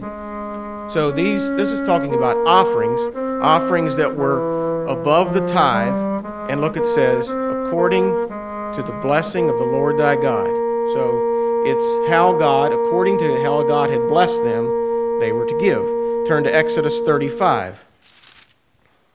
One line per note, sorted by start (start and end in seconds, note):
0.00 1.03 G#3
1.07 2.08 C#4
2.08 3.12 A#3
3.13 4.15 C4
4.15 5.19 E3
5.22 5.70 F3
5.70 6.22 G3
6.22 6.73 G#3
6.75 7.25 A#3
7.25 7.75 C4
7.75 8.27 A#3
8.29 9.32 G#3
9.34 17.62 A#3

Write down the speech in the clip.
so these, this is talking about offerings, offerings that were above the tithe and look, it says, according to the blessing of the Lord thy God. So it's how God, according to how God had blessed them, they were to give. Turn to Exodus 35.